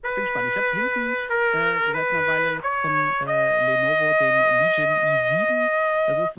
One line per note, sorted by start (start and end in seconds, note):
0.03 1.29 B4
1.29 1.93 A#4
1.93 2.58 B4
2.63 3.26 C#5
3.26 6.35 D#5